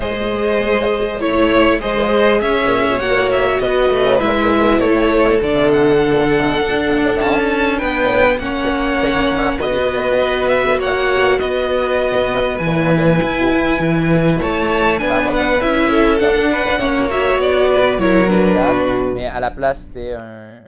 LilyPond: <<
  \new Staff \with { instrumentName = "violin" } { \time 4/4 \tempo 4 = 100 dis''2 cis''4 dis''4 | e''4 fis''8 e''8 dis''4 e''4 | cis''4 d''8 fis''2~ fis''8 | a''4 g''4 fis''2 |
dis''4. e''8 fis''4 dis''4~ | dis''4 gis''2. | a''4 gis''8 fis''8 e''4 fis''4~ | fis''8 e''8 d''4 cis''8 b'4. | }
  \new Staff \with { instrumentName = "violin" } { \time 4/4 c''2 cis''4 c''4 | cis''2 b'2 | a'1~ | a'4 b'4 cis''2 |
b'2 cis''4 b'4~ | b'1 | cis''4 b'4. a'4 b'8 | cis''4. b'8 ais'4 fis'4 | }
  \new Staff \with { instrumentName = "viola" } { \time 4/4 gis'2 e'4 gis'4~ | gis'4 fis'2 e'4~ | e'4 d'2.~ | d'2 cis'2 |
fis'1~ | fis'4 e'2.~ | e'4 d'4 e'4 d'4 | cis'8 fis'4. e'8 d'4. | }
  \new Staff \with { instrumentName = "cello" } { \time 4/4 gis2 a4 gis4 | cis'4 ais4 b8 a8 gis4 | a4 d2 d'4 | cis'4 b4 ais2 |
b2 ais4 b4~ | b4 e4 e'4 e4 | a4 b4 cis'4 d'4 | ais4 b4 fis4 b,4 | }
>>